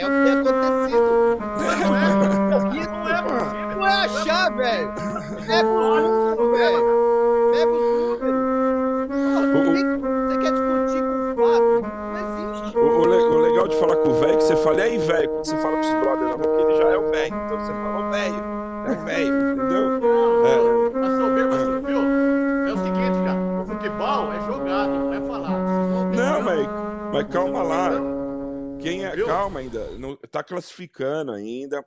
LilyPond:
\new Staff \with { instrumentName = "bassoon" } { \time 4/4 \tempo 4 = 66 cis'8 c'8 ais8 gis8 g4 gis4~ | gis2 a4 ais4~ | ais4 c'4 cis'4 c'4~ | c'8 ais8 gis4 ais4 dis4~ |
dis4 dis'4 dis4 gis4~ | gis4 cis'8 c'8 ais4 c'4 | cis'4 fis4 gis4 cis4 | fis4 gis4 cis2 | }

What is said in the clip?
É o que tem acontecido. Mas não é. não é possível. Não é achar, velho. Pega os números, velho. Pega os números. Porra, não tem você quer discutir com fato? Não, não existe. O, o, o, legal de falar com o velho é que você fala, e aí, velho, quando você fala com os brothers na rua, porque ele já é o velho. Então você falou velho. É o velho, entendeu? Não, é, a soberba, é. viu? É o seguinte, cara. O futebol é jogado, não é falado. Vocês vão ter não, mas, mas calma lá. Quem é. Viu? Calma ainda. Não, tá classificando ainda.